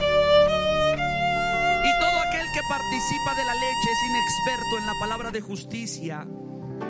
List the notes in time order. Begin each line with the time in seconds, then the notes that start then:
0.00 D5
0.48 D#5
0.97 F5
2.39 A#5